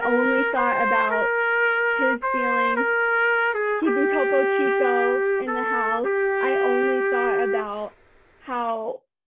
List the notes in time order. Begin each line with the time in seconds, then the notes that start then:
0.00 A#4
0.56 C5
1.10 A#4
2.22 C5
2.76 A#4
3.54 G#4
3.85 G4
5.46 A4
6.04 G4